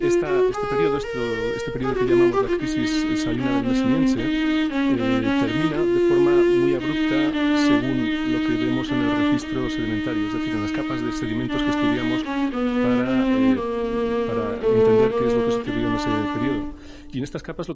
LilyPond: \new Staff \with { instrumentName = "viola" } { \time 4/4 \tempo 4 = 115 f'8 fis'8 gis'4 ais'4. gis'16 fis'16 | f'8 g'16 f'16 dis'4. cis'8 c'4 | dis'4 cis'8 c'8 cis'8 dis'8 f'4~ | f'4 dis'4 d'4 dis'4~ |
dis'4 d'4 dis'2~ | dis'2 d'4 dis'8 cis'8 | b4 c'4 ais2 | a4 ais4 d'2 | }